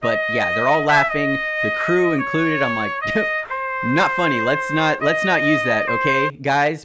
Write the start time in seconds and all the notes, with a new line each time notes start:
0.02 D#5
0.88 E5
1.09 D#5
2.18 C#5
3.01 D#5
3.49 C5
5.00 D#5
5.87 C5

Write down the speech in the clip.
But yeah they're all laughing the crew included. I'm like not funny. Let's not let's not use that okay guys?